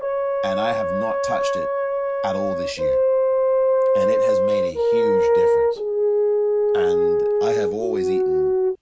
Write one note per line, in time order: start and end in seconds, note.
0.00 2.75 C#5
2.77 4.75 C5
4.75 5.75 A#4
5.76 7.76 G#4
7.79 8.75 F#4